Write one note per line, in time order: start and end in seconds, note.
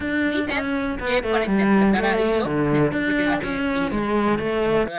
0.00 0.49 D4
0.50 0.98 C#4
0.99 1.23 B3
1.23 1.46 A3
1.46 1.95 G3
1.96 2.45 A3
2.45 2.92 D3
2.92 3.40 D4
3.43 3.91 C#4
3.91 4.38 G#3
4.38 4.87 A3